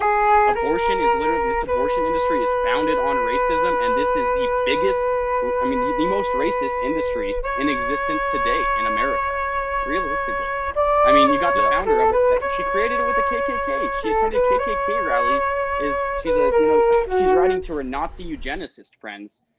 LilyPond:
\new Staff \with { instrumentName = "flute" } { \time 4/4 \tempo 4 = 109 gis'4 ais'2 b'4~ | b'1~ | b'1~ | b'4. cis''2~ cis''8~ |
cis''2.~ cis''8 d''8~ | d''8 cis''4 a'8 b'8 cis''4.~ | cis''4. a'8 b'8 cis''4.~ | cis''4. b'8 ais'4 fis'4 | }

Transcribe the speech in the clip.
abortion is literally this abortion industry is founded on racism, and this is the biggest, I mean, the, the most racist industry in existence today in America, realistically. I mean, you got the yeah. founder of it. That she created it with the KKK. She attended KKK rallies. Is she's a you know she's writing to her Nazi eugenicist friends